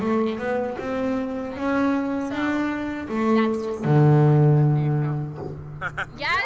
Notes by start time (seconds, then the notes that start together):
0.00 A3
0.38 B3
0.79 C4
1.56 C#4
2.30 D4
3.08 A3
3.84 D3